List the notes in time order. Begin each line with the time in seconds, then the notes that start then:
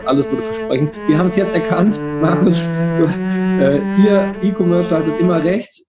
0.00 A3
0.93 G#3
1.25 A3
1.88 D3
2.48 E3
3.09 F#3
3.73 G3
4.34 A3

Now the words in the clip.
Alles wurde versprechen. Wir haben es jetzt erkannt. Markus, du, äh, ihr E-Commerce hattet immer recht.